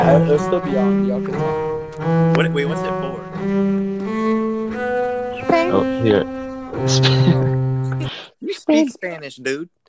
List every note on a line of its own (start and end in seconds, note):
0.00 0.34 E3
0.36 0.67 F#3
0.67 1.34 G3
1.36 2.02 D#3
2.02 2.70 E3
2.70 3.37 F#3
3.38 4.05 G3
4.05 4.73 A3
4.74 5.40 B3
5.40 6.74 C4
6.76 8.09 C3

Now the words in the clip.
I it'll still be on. Y'all could talk. What wait, what's it for? Oh, here. Oh. You speak Spanish, dude.